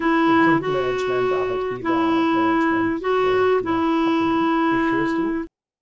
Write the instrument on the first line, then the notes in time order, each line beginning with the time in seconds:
clarinet
0.00 E4
0.60 F#4
1.82 E4
3.00 F#4
3.63 E4